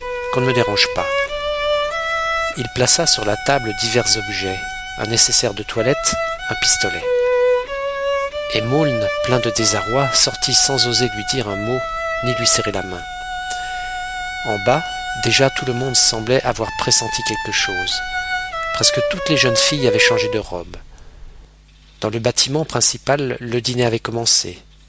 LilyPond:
\new Staff \with { instrumentName = "violin" } { \time 4/4 \tempo 4 = 94 b'4. cis''8 d''4 e''4 | fis''1~ | fis''4 e''4 fis''4 b'4 | cis''4 d''2 e''4 |
fis''2 e''2 | fis''1~ | fis''2 a''4. g''8 | fis''4 e''8 d''8 cis''4 b'4 | }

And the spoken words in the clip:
Qu'on ne me dérange pas. Il plaça sur la table divers objets, un nécessaire de toilette, un pistolet et Maulne, plein de désarroi, sortit sans oser lui dire un mot ni lui serrer la main. En bas, déjà tout le monde semblait avoir pressenti quelque chose. Presque toutes les jeunes filles avaient changé de robe. Dans le bâtiment principal, le dîner avait commencé,